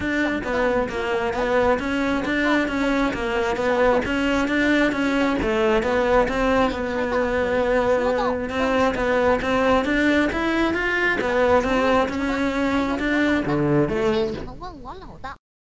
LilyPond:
\new Staff \with { instrumentName = "cello" } { \time 4/4 \tempo 4 = 134 d'4 b4 ais4 b4 | cis'4 d'4 cis'4 ais4 | b4 cis'4 d'4 cis'4 | a4 b4 c'4 b4~ |
b2. c'4 | b4 c'4 d'4 e'4 | f'4 b4 c'4 cis'4~ | cis'4 d'4 d4 a4 | }